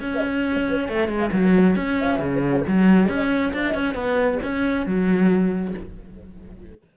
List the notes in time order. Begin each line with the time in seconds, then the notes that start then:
0.00 C#4
0.88 A3
1.08 G#3
1.32 F#3
1.75 C#4
2.19 C#3
2.67 F#3
3.08 C#4
3.53 D4
3.74 C#4
3.94 B3
4.43 C#4
4.86 F#3